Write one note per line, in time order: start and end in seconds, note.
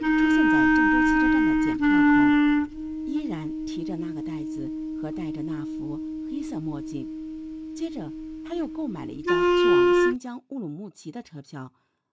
0.00 1.76 D#4
1.78 2.66 D4
2.66 9.24 D#4
9.24 10.13 F4